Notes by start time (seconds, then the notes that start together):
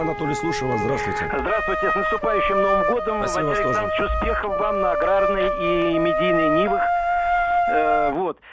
0.00 G#4
1.45 D#5
2.20 D5
2.95 D#5
4.48 D5
5.91 D#5
6.64 F5